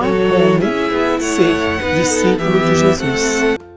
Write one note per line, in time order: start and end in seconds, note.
0.00 0.60 F#3
0.00 0.59 F#4
0.00 0.59 A4
0.00 0.60 C#5
0.59 0.90 C#4
0.59 1.80 E4
0.59 1.19 G#4
0.59 1.19 E5
0.90 1.19 B3
1.19 1.79 A3
1.19 1.80 C#5
1.19 2.38 F#5
1.80 2.38 B3
1.80 2.39 D#4
1.80 2.09 B4
2.09 2.38 A4
2.38 2.97 E3
2.38 2.97 B3
2.38 2.98 G4
2.38 2.97 E5
2.97 3.56 A3
2.97 3.56 C4
2.97 3.56 A4
2.97 3.56 F#5